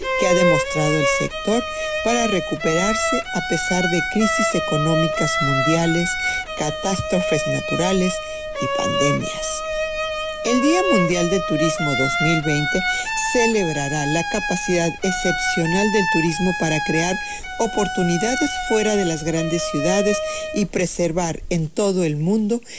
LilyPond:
\new Staff \with { instrumentName = "violin" } { \time 4/4 \tempo 4 = 93 c''4 cis''4 dis''2 | e''4 fis''4. e''8 dis''4 | e''4 fis''4 dis''2~ | dis''4~ dis''16 cis''4 dis''4.~ dis''16~ |
dis''16 cis''4 dis''4 f''4 fis''8.~ | fis''16 a''8. gis''2~ gis''16 fis''8.~ | fis''16 a''4 gis''4.~ gis''16 fis''4~ | fis''2 dis''2 | }